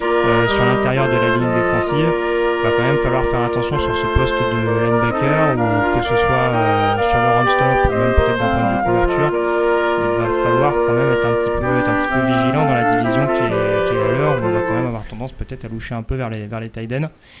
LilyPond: <<
  \new Staff \with { instrumentName = "flute" } { \time 4/4 \tempo 4 = 129 d''4 dis''4 c''4 dis''4 | d''1 | c''2 d''4 dis''4 | f''2 g''4 f''4 |
g''4 dis''4 f''4. dis''8 | d''2 c''4 d''4~ | d''2 e''4 f''4 | e''4 d''4 c''2 | }
  \new Staff \with { instrumentName = "oboe" } { \time 4/4 ais'2 c''4 a'4 | ais'1 | c''2~ c''8 ais'8 a'4 | ais'4 d''4 dis''4 d''4~ |
d''4 c''2 ais'8 a'8 | ais'2 c''4 ais'4~ | ais'4 g'2 a'4 | g'8 a'8 b'4 c''8 b'8 a'4 | }
  \new Staff \with { instrumentName = "clarinet" } { \time 4/4 f'4 g'4 f'2~ | f'1~ | f'2. dis'4 | d'8 f'8 ais'2. |
g'2 c'4 f'4~ | f'1~ | f'4 d'4 c'4. d'8 | e'8 f'8 g'2 f'8 e'8 | }
  \new Staff \with { instrumentName = "bassoon" } { \time 4/4 ais4 g4 a4 f4 | ais1 | a2 ais4 c'4 | d'4 ais4 dis'4 ais4 |
b4 c'8 ais8 a8 g8 f4 | ais2 a4 ais4~ | ais4 b4 c'4 a4 | c'4 f4 e4 f4 | }
>>